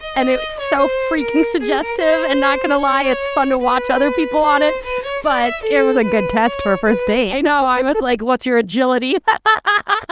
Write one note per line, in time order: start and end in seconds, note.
0.00 0.58 D#5
0.58 0.77 C#5
0.77 1.16 C5
1.16 1.56 A#4
1.60 1.80 G#4
1.80 1.97 A#4
1.97 2.78 C5
2.78 3.58 C#5
3.60 4.41 B4
4.42 4.82 C5
4.83 5.03 B4
5.03 5.23 C#5
5.24 5.43 D5
5.43 5.61 E5
5.61 6.01 A4
6.01 6.42 B4
6.43 6.84 C#5
6.85 7.25 B4